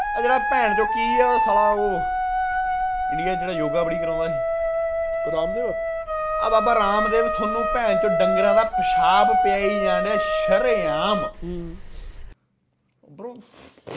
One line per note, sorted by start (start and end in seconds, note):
0.00 0.87 G#5
0.87 1.74 A5
1.75 3.48 F#5
3.48 6.06 E5
6.06 7.80 D#5
7.82 8.69 E5
8.70 9.57 F#5
9.58 11.32 D#5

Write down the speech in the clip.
ਆ ਜਿਹੜਾ ਭੈਣ ਚੋ ਕੀ ਆ ਸਾਲਾ ਉਹ ਇੰਡੀਆ ਜਿਹੜਾ ਯੋਗਾ ਬੜੀ ਕਰਾਉਂਦਾ ਸੀ। ਰਾਮਦੇਵ? ਆ ਬਾਬਾ ਰਾਮਦੇਵ ਤੁਹਾਨੂੰ ਭੈਣ ਚੋ ਡੰਗਰਾਂ ਦਾ ਪਿਸ਼ਾਬ ਪਿਆ ਹੀ ਜਾਂਦੇ ਸ਼ਰੇਆਮ। ਬ్రో